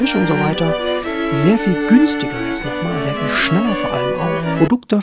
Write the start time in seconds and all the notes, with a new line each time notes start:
0.00 A#3 D4 A#4 G5
0.26 F#3
0.51 B3 G4 D5
0.79 F4
1.03 C#4 E4 A4 E5
1.55 D4 F#5
2.31 C#4 E4
2.62 B3 D4 D5
2.87 A3 C#4
3.10 G#3 B3 E5
3.39 A#3 C#4 C#5
3.65 B3 D4 D5
3.92 F#4 B4
4.16 E3 G4 C#5
4.43 C#4 A#4 D5
4.56 G#4 E5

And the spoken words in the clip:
Wish und so weiter sehr viel günstiger jetzt nochmal und sehr viel schneller vor allem auch Produkte